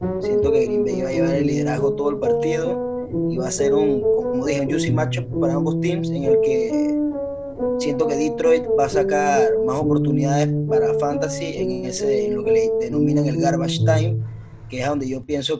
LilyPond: \new Staff \with { instrumentName = "tuba" } { \time 4/4 \tempo 4 = 135 fis8 gis8 a8 gis8 fis8 e8 d4 | gis4 ais4 b4 e8 fis8 | gis4 a8 b8 cis'8 e8 b,4 | e2 a4 d'4 |
cis'4 b4 ais4 b8 a8 | g4 a4 d2 | a4 cis'4 fis4 gis4 | a4 d4 e4 a,4 | }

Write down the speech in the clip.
Siento que Green Bay va a llevar el liderazgo todo el partido y va a ser un, como dije, un juicy matchup para ambos teams en el que siento que Detroit va a sacar más oportunidades para Fantasy en, ese, en lo que le denominan el garbage time, que es donde yo pienso